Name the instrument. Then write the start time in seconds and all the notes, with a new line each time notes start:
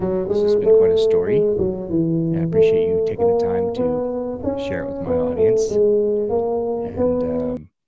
tuba
0.00 F#3
0.28 G#3
0.64 A3
1.25 G#3
1.58 F#3
1.89 E3
2.51 A3
3.18 A#3
3.76 B3
4.43 C#4
5.06 B3
5.36 A3
5.69 G#3
6.29 A#3
6.96 B3